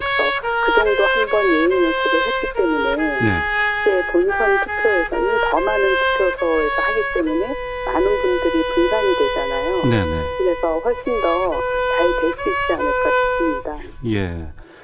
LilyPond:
\new Staff \with { instrumentName = "oboe" } { \time 4/4 \tempo 4 = 141 cis''4 ais'4 c''4 cis''4 | c''2 ais'4 gis'4~ | gis'2 g'4 gis'4 | ais'4 c''2 cis''4~ |
cis''4 b'2.~ | b'1~ | b'2 cis''4 b'4~ | b'4 cis''4 b'2 | }